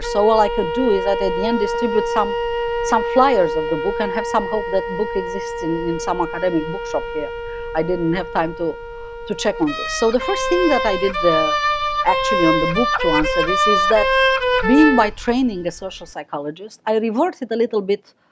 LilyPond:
\new Staff \with { instrumentName = "oboe" } { \time 4/4 \tempo 4 = 127 ais'1~ | ais'1~ | ais'1~ | ais'1~ |
ais'1~ | ais'8 dis''4 c''2 d''8~ | d''4. c''4. d''8 b'8 | c''8 d''4 c''4 b'8 a'4 | }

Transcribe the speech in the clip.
So all I could do is that at the end distribute some some flyers of the book and have some hope that book exists in, in some academic bookshop here. I didn't have time to to check on this. So the first thing that I did uh, actually on the book to answer this is that being by training a social psychologist, I reverted a little bit